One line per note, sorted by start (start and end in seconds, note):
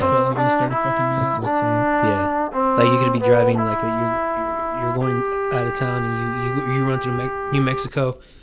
0.00 0.35 C4
0.36 0.69 D4
0.69 1.41 E4
1.44 2.51 D4
2.52 3.19 C4
3.19 3.55 B3
3.57 5.00 E4
5.01 7.87 G4